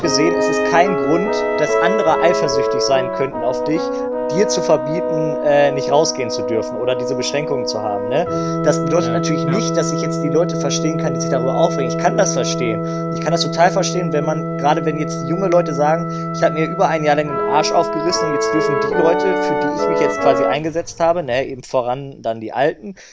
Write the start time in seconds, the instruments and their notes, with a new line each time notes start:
0.00 tuba C4, trombone D#4, horn G#4, trumpet D#5
0.82 trombone C#4, tuba C#4, trumpet E5
1.24 tuba B3, trombone D#4
1.65 tuba A3, trombone E4, horn C#5
2.08 tuba G#3
2.48 tuba A3, trumpet F#5
2.90 tuba F#3
3.31 tuba B3, trombone D#4, horn B4
3.72 trombone C#4
4.11 trombone D#4
8.22 tuba E3, trombone G#4, trumpet E5
17.26 tuba G#3, trombone E4
18.08 tuba A3, horn A4, trumpet C#5
18.52 tuba G#3
18.91 tuba F#3, trombone D4, trumpet F#5
19.74 tuba G#3, horn B4, trumpet E5
20.15 tuba A#3, trombone C#4, horn C#5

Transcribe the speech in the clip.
gesehen ist es kein Grund, dass andere eifersüchtig sein könnten auf dich, dir zu verbieten, äh, nicht rausgehen zu dürfen oder diese Beschränkungen zu haben. Ne? Das bedeutet Ja, natürlich ja. nicht, dass ich jetzt die Leute verstehen kann, die sich darüber aufregen. Ich kann das verstehen. Ich kann das total verstehen, wenn man, gerade wenn jetzt junge Leute sagen, ich habe mir über ein Jahr lang den Arsch aufgerissen und jetzt dürfen die Leute, für die ich mich jetzt quasi eingesetzt habe, ne, eben voran dann die Alten,